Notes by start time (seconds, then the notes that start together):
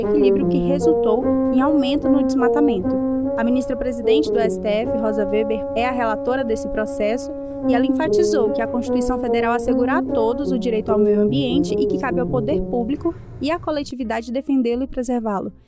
0.01 G#3
0.19 G3
0.40 F3
0.80 A#3
1.22 C4
1.59 C#4
2.02 C4
2.38 A#3
2.83 C4
3.23 C#4
4.03 A3
4.25 G#3
4.41 F#3
4.84 C#4
7.62 C4
8.05 G#3
8.46 C#4
8.86 B3
9.26 A#3
9.66 C4
10.09 C#4
10.44 F#3
10.88 G#3
11.28 C#3
11.49 F3
11.68 G#3
11.87 F#3
12.09 F3
12.27 C#3
12.50 F#3